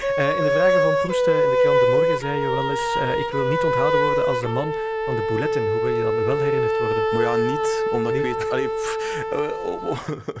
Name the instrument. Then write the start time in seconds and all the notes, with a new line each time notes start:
violin
0.00 C#5
1.09 B4
2.21 A#4
3.31 B4
4.43 A4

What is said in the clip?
in de vragen van Proest in de krant De Morgen zei je wel eens, ik wil niet onthouden worden als de man van de bouletten. Hoe wil je dan wel herinnerd worden? Maar ja, niet. Omdat niet. ik weet... Allee, pff, oh, oh.